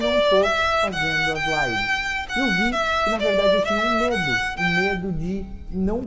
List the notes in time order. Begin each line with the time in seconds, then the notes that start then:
0.00 D5
0.42 E5
0.92 F#5
1.34 G5
2.28 F#5
2.72 E5
3.19 D5
3.65 E5
4.10 F#5
4.56 G5